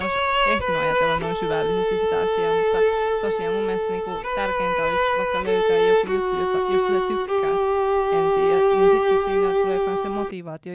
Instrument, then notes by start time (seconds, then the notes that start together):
violin
0.00 C#5
0.60 B4
1.21 A4
4.23 B4
5.45 A4
6.07 F#4
7.28 G4